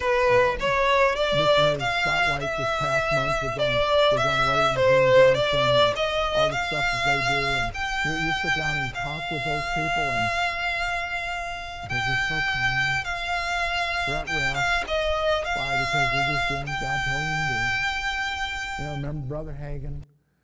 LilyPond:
\new Staff \with { instrumentName = "violin" } { \time 4/4 \tempo 4 = 101 b'4 cis''4 d''4 f''4 | e''2 d''4 e''4 | c''4 d''4 dis''4 f''4~ | f''4 g''2 f''4~ |
f''1 | g''2 f''2 | g''8 f''8 dis''4 f''2 | g''1 | }